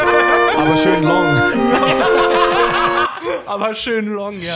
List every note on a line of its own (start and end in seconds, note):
0.00 0.52 A#3
0.00 0.50 F4
0.00 1.79 A#4
0.00 0.51 D5
0.50 1.01 D#4
0.50 1.03 G5
1.01 1.52 D4
1.01 1.52 F4
1.01 1.53 F5
1.52 2.02 C4
1.52 2.04 G4
1.52 2.05 D#5
1.79 2.55 C5
2.02 2.53 A3
2.02 3.06 F4
2.02 2.30 F5
2.30 2.55 D#5
2.55 3.06 A#3
2.55 3.06 A#4
2.55 3.06 C#5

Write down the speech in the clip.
Aber schön long. Aber schön long, ja.